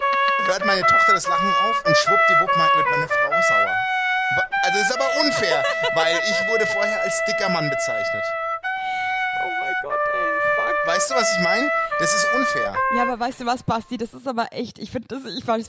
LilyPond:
\new Staff \with { instrumentName = "trumpet" } { \time 4/4 \tempo 4 = 146 cis''4. d''8 e''4 cis''4~ | cis''8 d''8 e''4 cis''4 b'8 d''8 | e''4 fis''2 g''4 | e''1~ |
e''1~ | e''4 fis''2. | d''2. e''4~ | e''4 d''2 c''4 | }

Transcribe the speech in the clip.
hört meine Tochter das Lachen auf und schwuppdiwupp wird meine Frau sauer. Also das ist aber unfair, weil ich wurde vorher als dicker Mann bezeichnet. Oh mein Gott, ey, fuck. Weißt du, was ich meine? Das ist unfair. Ja, aber weißt du was, Basti, das ist aber echt, ich finde das, ich weiß